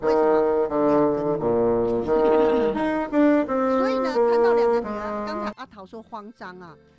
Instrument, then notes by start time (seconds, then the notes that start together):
bassoon
0.01 D#3
0.68 D3
1.39 A#2
2.05 D#3
2.73 D#4
3.11 D4
3.47 C4
4.13 A#3
4.83 G#3